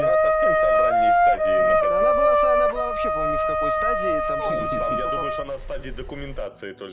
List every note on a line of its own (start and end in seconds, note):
0.00 0.90 D#5
0.90 1.36 F5
1.36 1.81 D#5
1.81 2.72 D5
2.74 5.46 D#5